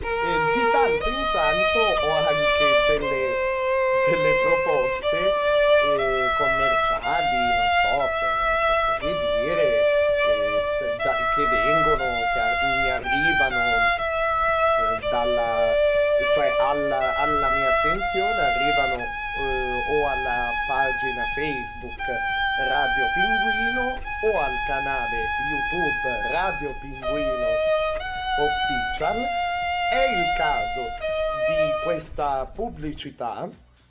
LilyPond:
\new Staff \with { instrumentName = "violin" } { \time 4/4 \tempo 4 = 60 ais'4 dis''4 d''4 c''4~ | c''4 d''4 e''4 f''4 | e''4 d''2 e''4 | f''4 g''8 f''8 e''4 d''4~ |
d''4 e''4 f''4 gis''4~ | gis''2 g''2 | gis''2. dis''4 | fis''4 f''2 dis''4 | }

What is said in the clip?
eh, di tanto in tanto ho anche delle, delle proposte eh, commerciali, non so, per, per così dire, eh, da, che vengono, che mi arrivano eh, dalla cioè alla, alla, mia attenzione arrivano eh, o alla pagina Facebook Radio Pinguino o al canale YouTube Radio Pinguino Official. È il caso di questa pubblicità